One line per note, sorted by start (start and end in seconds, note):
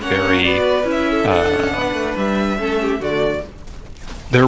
0.00 0.45 A#3
0.00 0.39 C#4
0.00 0.43 C#5
0.00 0.43 F#5
0.39 0.82 F#4
0.39 0.86 D5
0.46 0.84 B3
0.46 1.10 B4
0.84 1.27 C#4
0.84 1.27 E4
0.91 1.30 E5
1.10 1.72 A4
1.29 2.57 D4
1.29 1.54 D4
1.29 2.16 F#5
1.54 1.74 C#4
1.72 1.92 B3
1.72 2.58 B4
1.92 2.14 A3
2.16 2.59 G3
2.16 3.02 E5
2.57 3.00 A3
2.57 2.99 C#4
2.57 2.81 A4
2.81 3.00 G4
2.99 3.43 D3
2.99 3.42 A3
2.99 3.43 F#4
2.99 3.45 D5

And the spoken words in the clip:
very uh, there